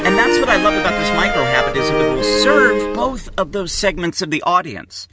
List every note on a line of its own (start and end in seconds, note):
0.00 0.22 D#4
0.00 0.24 G4
0.00 0.45 A#4
0.00 0.46 A#5
0.23 0.44 D4
0.23 0.45 F4
0.46 0.64 C4
0.46 0.86 D#4
0.46 1.33 D#5
0.46 0.67 G#5
0.64 0.86 A#3
0.64 0.87 G5
0.86 1.30 G#3
0.86 1.29 C5
0.86 1.73 F5
1.31 1.74 A#3
1.31 1.54 A#4
1.31 1.73 D5
1.54 1.74 G#4
1.73 2.18 D#3
1.73 2.17 G4
1.73 2.16 A#4
1.73 2.16 D#5
2.16 3.04 G#3
2.16 3.05 D#4
2.16 3.05 G#4
2.16 3.02 C5